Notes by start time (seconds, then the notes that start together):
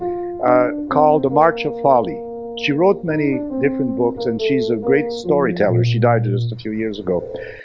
0.00 F4
0.44 D4
0.89 C4
1.30 A#3
3.09 D#4
3.31 D4
3.49 C4
4.16 A#3
4.38 A3
4.82 A#3
5.23 F3
5.67 A#2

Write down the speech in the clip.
uh, called The March of Folly. She wrote many different books, and she's a great storyteller. She died just a few years ago.